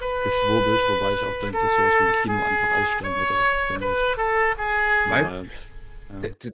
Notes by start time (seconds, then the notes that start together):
0.00 B4
1.53 A4
2.27 G#4
3.02 C#5
3.80 B4
4.17 A4
4.57 G#4